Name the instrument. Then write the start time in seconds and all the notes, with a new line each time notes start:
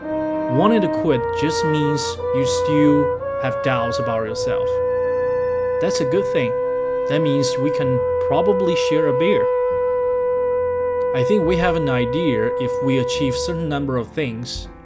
horn
0.01 D#4
1.09 A#4
2.17 B4
3.19 C#5
4.27 B4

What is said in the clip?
Wanting to quit just means you still have doubts about yourself. That's a good thing. That means we can probably share a beer. I think we have an idea if we achieve certain number of things